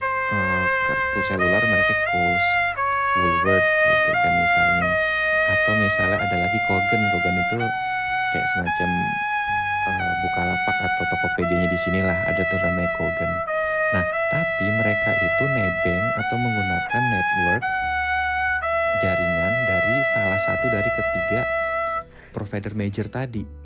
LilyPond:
\new Staff \with { instrumentName = "trumpet" } { \time 4/4 \tempo 4 = 87 c''2 dis''4 f''4 | cis''4 dis''4 f''4 dis''4~ | dis''4 f''2 fis''4~ | fis''8 gis''2 fis''4.~ |
fis''8 e''2. dis''8~ | dis''8 e''2. fis''8~ | fis''8 gis''4 fis''4. e''4~ | e''1 | }